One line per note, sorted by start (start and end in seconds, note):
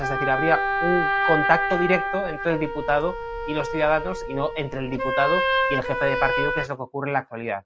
0.00 2.48 G4
2.48 4.98 A#4
4.98 5.81 C5
5.83 6.66 B4